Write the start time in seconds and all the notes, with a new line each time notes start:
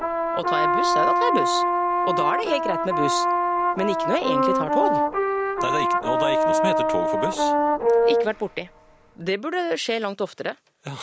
0.00 E4
0.43 F4
2.45 E4
2.89 F4
3.77 E4
4.23 C4
4.66 D4
5.13 G4
5.57 F4
6.02 D#4
7.35 D4
7.81 A#3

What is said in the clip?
Og tar jeg buss, ja, da tar jeg buss. Og da er det helt greit med buss. Men ikke når jeg egentlig tar tog. Nei, det ikke, og det er ikke noe som heter tog for buss. Ikke vært borti. Det burde skje langt oftere.